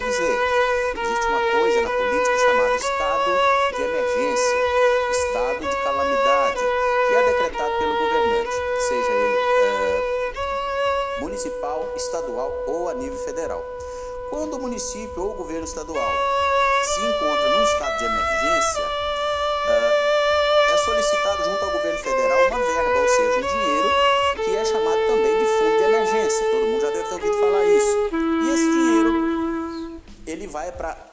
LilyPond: \new Staff \with { instrumentName = "violin" } { \time 4/4 \tempo 4 = 64 b'4 ais'4 b'4 cis''4 | b'2 cis''4 b'4 | ais'4 b'2 cis''4 | b'1~ |
b'4 cis''4 d''4 e''4 | d''2.~ d''8 c''8 | b'4 cis''4 a'2~ | a'4 gis'4 e'2 | }